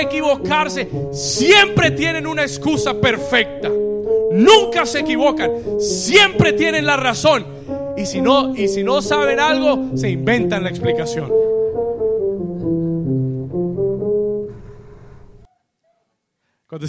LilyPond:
\new Staff \with { instrumentName = "tuba" } { \time 4/4 \tempo 4 = 133 cis'4 fis4 cis4 gis4 | cis2 gis4 cis'4 | gis4 a4 ais4 dis'4 | ais8 gis8 fis4 gis4 cis4~ |
cis4 cis'4 c'4 g4 | gis8 ais8 c'4 c4 f4 | ais4 a4 ais8 a8 g8 f8 | e4 c4 f8 g8 gis4 | }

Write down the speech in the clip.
equivocarse. Siempre tienen una excusa perfecta. Nunca se equivocan. Siempre tienen la razón. Y si no, y si no saben algo, se inventan la explicación. ¿Cuántos